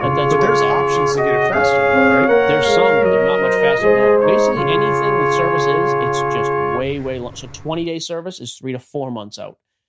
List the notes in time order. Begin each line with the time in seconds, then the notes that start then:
0.00 C#3 F4 G#4 C#5
1.16 F#4 D#5
1.53 C#4 G#4 C#5 F5
1.92 C4
2.28 A#3 A#4 F#5
2.66 G#3 F5
3.02 F#3 D#5
3.41 C5
3.61 A#4
3.81 G#3 G#4 C5
4.20 D#4 C#5
4.56 C#3 F4 G#4